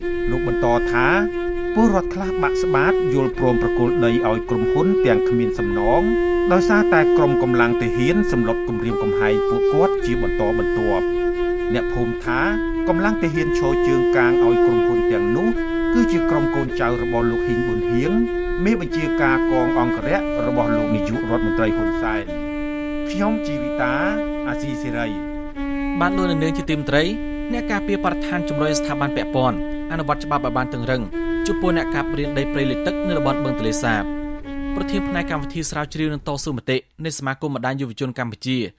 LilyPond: \new Staff \with { instrumentName = "viola" } { \time 4/4 \tempo 4 = 54 f'2 fis'4 f'4 | fis'4 f'2. | g'4 f'2 e'4 | f'2 e'4 f'4~ |
f'4 e'4 d'4 e'4 | d'2. cis'4 | d'1 | e'4 d'2 cis'4 | }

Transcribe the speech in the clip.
លោកបន្តថាពលរដ្ឋខ្លះបាក់ស្បាតយល់ព្រមប្រគល់ដីឲ្យក្រុមហ៊ុនទាំងគ្មានសំណងដោយសារតែក្រុមកម្លាំងទាហានសម្លុតគម្រាមកំហែងពួកគាត់ជាបន្តបន្ទាប់អ្នកភូមិថាកម្លាំងទាហានឈរជើងកាងឲ្យក្រុមហ៊ុនទាំងនោះគឺជាក្រុមកូនចៅរបស់លោកហ៊ីងប៊ុនហៀងមេបញ្ជាការកងអង្គរៈរបស់លោកនាយករដ្ឋមន្ត្រីហ៊ុនសែនខ្ញុំជីវិតាអាស៊ីសេរីបានលោកនៅនឹងជាទីមត្រីអ្នកការពារបរិស្ថានជំរុញស្ថាប័នពាក់ព័ន្ធអនុវត្តច្បាប់ឲ្យបានតឹងរឹងចំពោះអ្នកកាប់រៀនដីព្រៃលិចទឹកនៅតំបន់បឹងទលេសាបប្រធានផ្នែកកម្មវិធីស្រាវជ្រាវនឹងតស៊ូមតិនៃសមាគមបណ្ដាញយុវជនកម្ពុជា